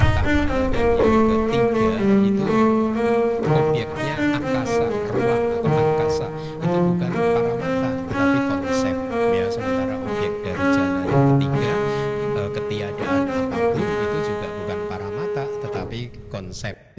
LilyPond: \new Staff \with { instrumentName = "double bass" } { \time 4/4 \tempo 4 = 122 dis'8 d'8 c'8 ais8 a4 ais8 a8 | g4 a4 ais4 dis4 | dis'8 d'8 c'8 ais8 gis8 ais4 dis8~ | dis4. f4 ais4 c'8~ |
c'8 cis'4 c'4 ais4 c'8~ | c'8 gis4 cis'4 cis4 gis8~ | gis2~ gis8 cis'8 c'8 ais8 | gis1 | }